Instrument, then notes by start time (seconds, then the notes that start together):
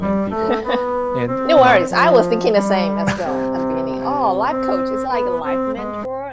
bassoon
0.01 G3
0.30 A3
0.63 B3
1.26 C4
1.90 F3
2.54 G3
3.23 C3
4.49 C4
5.09 B3
5.43 C4
5.76 G#3